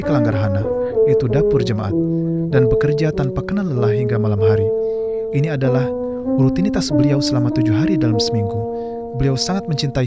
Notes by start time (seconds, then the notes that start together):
0.02 D4
0.31 C#4
0.62 B3
0.92 A3
1.28 G#3
1.57 F#3
1.89 E3
2.50 A3
3.13 F#3
3.74 G#3
4.37 A3
5.63 B3
6.24 C4
6.89 D4
7.49 D#4
8.11 A#3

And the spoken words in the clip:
ke Langgarhana, yaitu dapur jemaat, dan bekerja tanpa kenal lelah hingga malam hari. Ini adalah rutinitas beliau selama tujuh hari dalam seminggu. Beliau sangat mencintai